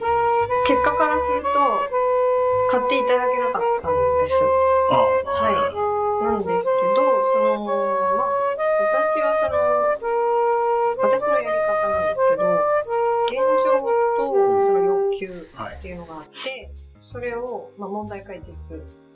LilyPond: \new Staff \with { instrumentName = "saxophone" } { \time 4/4 \tempo 4 = 126 ais'4 b'2 cis''4 | b'2.~ b'8 ais'8 | b'4 c''2 cis''4 | gis'4. ais'8 c''2 |
cis''2 dis''2 | d''4 ais'2 c''8 d''8 | dis''4. c''8 d''4 ais'4 | c''4 ais'4 g'2 | }